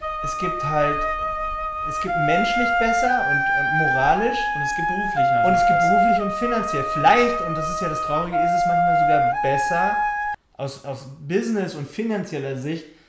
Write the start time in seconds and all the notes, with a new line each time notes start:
0.00 D#5
2.06 F5
3.07 G5
4.13 G#5
5.16 F5
6.18 D#5
8.31 F5
9.32 G#5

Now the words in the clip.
es gibt halt es gibt menschlich besser und, und moralisch. Und es gibt beruflich natürlich. Und es gibt besser. beruflich und finanziell. Vielleicht, und das ist ja das Traurige, ist es manchmal sogar besser, aus, aus Business- und finanzieller Sicht